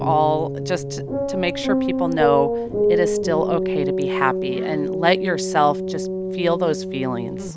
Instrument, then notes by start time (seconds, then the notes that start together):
tuba
0.00 C#3
1.10 C#4
1.63 C4
2.16 A#3
2.73 G#3
3.22 F#3